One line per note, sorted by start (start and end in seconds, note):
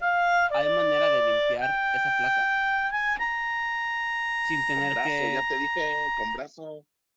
0.00 0.50 F5
0.50 1.57 D5
1.60 2.91 G5
2.91 3.17 G#5
3.18 6.39 A#5